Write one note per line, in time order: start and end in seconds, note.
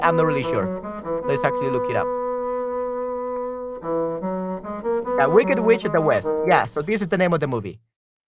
0.00 0.40 B3
0.41 0.60 E3
0.60 0.80 F#3
0.82 1.02 G#3
1.02 1.21 E3
1.21 3.81 B3
3.81 4.20 E3
4.20 4.60 F#3
4.63 4.82 G#3
4.82 5.02 A#3
5.03 5.41 B3
5.41 5.81 F#3
5.81 6.21 G#3
6.22 6.62 D#3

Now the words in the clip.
I'm not really sure. Let's actually look it up. The Wicked Witch of the West. Yeah, so this is the name of the movie.